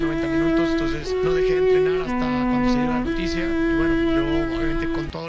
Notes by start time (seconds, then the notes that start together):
0.00 E4
1.04 F#4
2.05 B3
3.05 E4